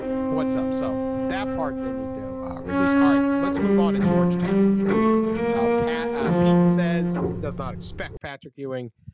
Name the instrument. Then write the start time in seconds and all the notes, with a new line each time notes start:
double bass
0.00 C4
2.67 C#4
3.57 G3
4.03 F3
4.45 G3
4.92 A3
5.36 A#3
6.26 F3